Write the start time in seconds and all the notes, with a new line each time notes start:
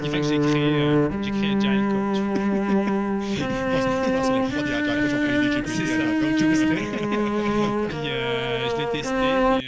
0.00 D3
1.10 G3
3.40 C4
4.50 D4
5.64 D#4
6.76 G#3
7.91 A#3
9.04 C4